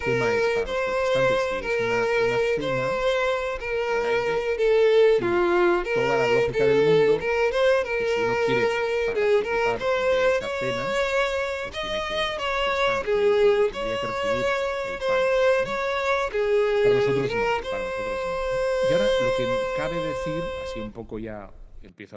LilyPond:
\new Staff \with { instrumentName = "violin" } { \time 4/4 \tempo 4 = 92 ais'4 c''4. ais'4. | c''4. ais'4. a'4 | f'4 ais'4 a'4 ais'8 c''8 | ais'2 gis'8 ais'8 c''4 |
cis''2 dis''4 cis''4 | gis'4 cis''2 c''4 | cis''4 gis'4. ais'8 c''4~ | c''1 | }